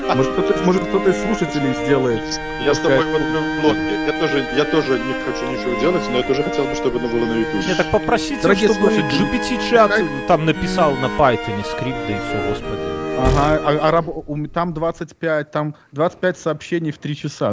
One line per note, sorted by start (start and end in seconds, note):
0.00 0.34 C4
0.00 1.41 D#4
0.00 0.70 G4
0.00 0.71 D#5
0.34 0.69 A#3
0.71 1.39 G#3
0.71 1.39 C5
0.71 2.09 F5
1.39 2.08 A#3
1.39 2.08 D4
1.39 4.83 A#4
2.08 4.16 D#3
2.08 6.22 D#4
2.08 5.53 G5
4.16 4.50 D#4
4.51 4.86 D4
4.83 5.21 C4
4.83 6.21 C5
5.21 5.53 A#3
5.53 6.22 G#3
5.53 6.93 F5
6.22 6.92 A#3
6.22 6.92 D4
6.22 8.29 A#4
6.93 8.27 D#3
6.93 11.92 D#4
6.93 8.30 G5
8.27 10.52 G#3
8.27 10.53 B4
8.27 10.52 G#5
10.52 10.89 F#3
10.52 12.25 A#4
10.52 11.21 F#5
10.91 11.24 G#3
11.21 11.92 A#3
11.21 11.56 F5
11.60 11.89 D#5
11.89 12.61 A#2
11.89 12.60 D4
11.89 12.58 F5
12.27 12.61 G#4
12.60 14.02 D#3
12.60 13.98 A#3
12.60 13.99 G4
12.60 13.99 D#5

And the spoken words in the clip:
Может, кто-то, может, кто-то из слушателей сделает. Я с тобой в одной лодке. Я тоже, я тоже не хочу ничего делать, но я тоже хотел бы, чтобы оно было на YouTube. Не, так попросите, Дорогие чтобы слушатели, GPT-чат пускай- там написал на Python скрипт, да и все, господи. Ага, а, а раб- там 25, там 25 сообщений в 3 часа.